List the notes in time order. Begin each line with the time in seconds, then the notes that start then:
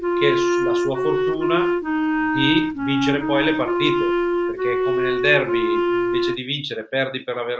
0.00 F4
0.91 F#4
1.37 F4
1.81 D#4
2.73 C#4
3.17 D#4
3.64 F4
4.55 F#4
5.45 F4